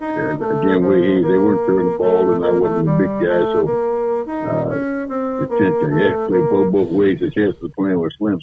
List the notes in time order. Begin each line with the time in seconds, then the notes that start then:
0.00 D#4
0.39 A3
0.79 F3
1.22 A#3
2.00 A3
2.41 A#3
2.62 A3
2.85 G3
3.27 A3
3.65 A#3
4.26 D#4
4.69 C#4
5.08 C4
5.48 A#3
5.89 A3
6.31 A#3